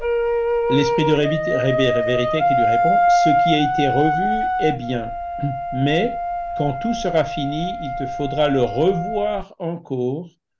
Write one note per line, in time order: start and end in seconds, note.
0.00 1.18 A#4
1.21 2.39 D#5
2.39 3.55 F5
3.55 4.73 F#5
4.73 9.43 F5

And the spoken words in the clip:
L'esprit de vérité qui lui répond, ce qui a été revu est bien, mais quand tout sera fini, il te faudra le revoir encore